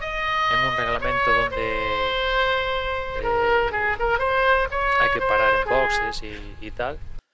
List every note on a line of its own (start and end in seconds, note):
0.00 0.98 D#5
1.01 1.50 C#5
1.50 3.23 C5
3.23 3.71 A#4
3.71 3.96 G#4
3.99 4.18 A#4
4.18 4.67 C5
4.71 5.19 C#5
5.19 5.66 C5
5.66 6.15 G#4